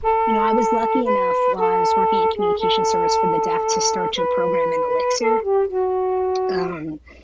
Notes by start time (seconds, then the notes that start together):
0.02 A4
1.03 B4
1.58 A4
2.34 G#4
2.57 A4
4.15 B4
5.18 A4
5.42 G4
5.67 F#4